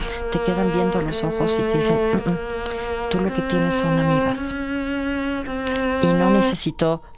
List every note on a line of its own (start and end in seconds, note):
0.00 1.08 A#3
1.10 2.18 A3
2.18 3.27 A#3
3.28 4.36 C4
4.36 5.45 C#4
5.45 6.54 C4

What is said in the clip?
te quedan viendo a los ojos y te dicen, mm, mm, tú lo que tienes son amibas. Y no necesito